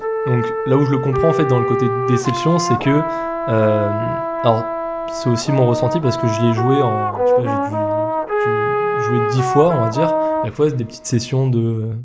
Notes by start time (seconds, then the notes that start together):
0.00 A4
1.12 G4
2.24 F4
2.82 E4
5.46 D#4
6.02 E4
6.56 F#4
7.16 B3
7.43 C#4
7.71 D#4
8.28 G#4
9.37 F#4
9.68 E4
9.93 D#4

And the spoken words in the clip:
donc là où je le comprends en fait dans le côté déception c'est que euh, alors c'est aussi mon ressenti parce que j'y ai joué en je sais pas j'ai dû, dû jouer 10 fois on va dire et à fois des petites sessions de,